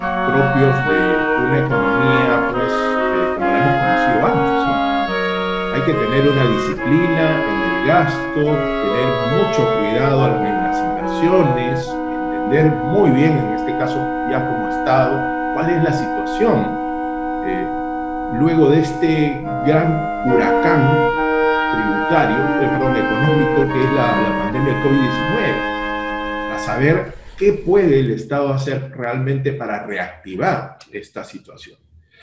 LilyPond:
<<
  \new Staff \with { instrumentName = "flute" } { \time 4/4 \tempo 4 = 71 cis''4 ais'4 cis''4 dis''4 | f''4 fis''8 f''8 dis''2 | cis''2 e''2 | fis''4 gis''4 fis''2~ |
fis''1~ | fis''2. f''4~ | f''4 g''2. | ais''4 gis''2. | }
  \new Staff \with { instrumentName = "oboe" } { \time 4/4 fis'2 f'4 dis'4 | gis'4 cis''2 c''4 | gis'2 cis''2 | b'1~ |
b'1~ | b'1 | ais'2. c''4 | cis''4 c''2. | }
  \new Staff \with { instrumentName = "clarinet" } { \time 4/4 ais4 dis'4 cis'4 gis'8 fis'8 | f'8 dis'8 cis'4 ais'4 gis'8 fis'8 | e'2 gis'4 a'4 | dis'4 e'4 dis'2~ |
dis'1~ | dis'1 | d'4 dis'2.~ | dis'1 | }
  \new Staff \with { instrumentName = "bassoon" } { \time 4/4 fis4 dis4 ais4 c'4 | cis'8 c'8 ais8 gis8 fis4 gis4 | cis2 cis'8 b8 a4~ | a8 gis8 fis8 e8 b2~ |
b1~ | b2. gis4 | ais4 dis4 dis'8 d'8 c'8 ais8 | gis8 g8 gis2. | }
>>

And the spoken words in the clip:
propios de una economía, pues, eh, como la hemos conocido antes, ¿no? Hay que tener una disciplina en el gasto, tener mucho cuidado en las inversiones, entender muy bien, en este caso ya como Estado, cuál es la situación eh, luego de este gran huracán tributario, eh, perdón, económico, que es la, la pandemia del COVID-19, para saber qué puede el Estado hacer realmente para reactivar esta situación.